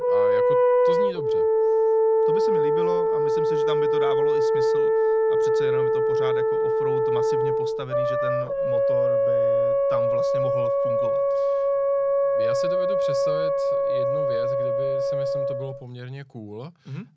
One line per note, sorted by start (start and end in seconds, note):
0.00 1.13 B4
1.14 7.89 A4
7.89 8.46 D5
8.46 15.82 C#5